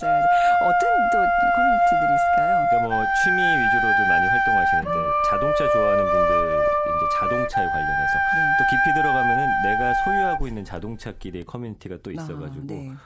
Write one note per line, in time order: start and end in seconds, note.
0.00 2.89 F5
2.89 4.82 G5
4.84 7.50 D5
7.52 10.43 G5